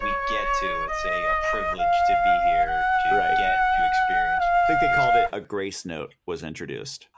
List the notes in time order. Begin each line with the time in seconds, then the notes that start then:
0.00 C#5
0.87 D#5
1.77 F5
2.66 F#5
4.39 F5